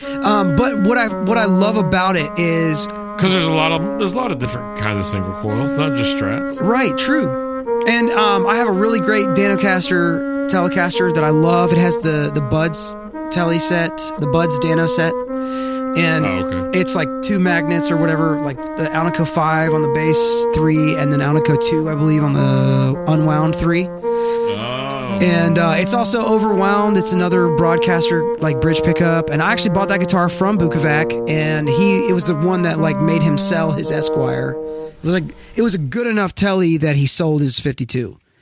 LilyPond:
\new Staff \with { instrumentName = "bassoon" } { \time 4/4 \tempo 4 = 55 cis'4 fis4 gis4 cis4 | gis4 cis'4 c'4 ais4 | c'4 cis'4 ais4 gis4 | dis'4 b4 c'2 |
d'4 dis'4 ais4 c'8 ais8 | gis8 g8 f4 ais8 gis8 g4 | a4 ais4 dis4 f4 | ais,4 ais8 gis8 g4 dis4 | }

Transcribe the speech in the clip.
Um, but what I what I love about it is Because there's a lot of there's a lot of different kinds of single coils, not just Strats. Right, true. And um, I have a really great Danocaster Telecaster that I love. It has the the Buds Tele set, the Buds Dano set, and Oh, okay. it's like two magnets or whatever, like the Alnico five on the base three, and then Alnico two, I believe, on the unwound three. Oh, And uh, it's also overwound. It's another broadcaster like bridge pickup. And I actually bought that guitar from Bukovac, and he it was the one that like made him sell his Esquire. It was like it was a good enough telly that he sold his fifty two